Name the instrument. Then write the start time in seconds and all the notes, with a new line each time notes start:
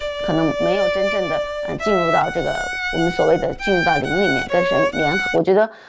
violin
0.00 D5
1.79 E5
2.23 F#5
3.58 G5
4.03 F#5
4.49 C#5
4.92 F#5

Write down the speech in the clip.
可能没有真正的呃进入到这个我们所谓的进入到灵里面跟神联合。我觉得